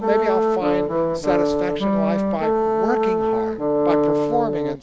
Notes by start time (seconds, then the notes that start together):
0.00 A3
0.59 D3
0.87 E3
1.22 D3
1.79 G3
2.39 A3
3.57 D3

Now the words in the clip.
maybe I'll find satisfaction in life by working hard, by performing. And